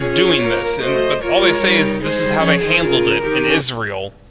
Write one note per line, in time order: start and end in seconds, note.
0.00 0.39 C#4
0.00 0.77 F4
0.00 0.40 G#4
0.00 0.78 C#5
0.39 0.79 A#3
0.39 0.81 A#4
0.79 1.21 A3
0.79 1.19 F#4
0.79 1.21 C5
0.79 1.20 D#5
1.20 1.40 A#3
1.20 1.62 F4
1.20 2.00 A#4
1.20 2.01 C#5
1.40 1.60 G#3
1.60 2.01 G3
1.60 2.38 D#4
2.00 2.22 G#3
2.00 3.20 G#4
2.00 2.39 C5
2.25 2.40 G3
2.38 2.60 F3
2.38 2.58 C#4
2.38 2.59 C#5
2.62 2.82 D#3
2.62 2.80 D#4
2.62 2.82 C5
2.80 3.23 C#3
2.80 3.20 F4
2.80 3.61 A#4
3.23 3.61 D#3
3.23 3.43 D#4
3.23 3.61 G4
3.43 3.61 C#4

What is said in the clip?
doing this. And, but all they say is this is how they handled it in Israel